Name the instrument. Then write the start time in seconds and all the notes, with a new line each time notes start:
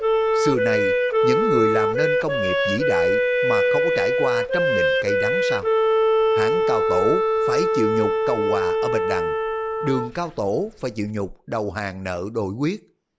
clarinet
0.00 A4
0.56 B4
1.12 A4
1.94 B4
2.27 C#5
2.79 B4
4.48 C5
5.05 B4
5.62 A4